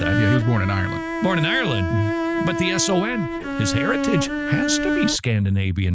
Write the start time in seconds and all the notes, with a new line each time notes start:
0.00 D4
0.41 E4
3.43 C#4
4.27 D4